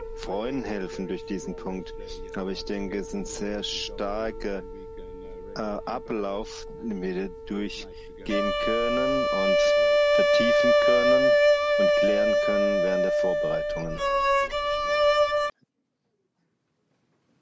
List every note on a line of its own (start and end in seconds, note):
0.00 8.28 A4
8.29 13.97 D5
13.97 14.49 C#5
14.51 15.50 D5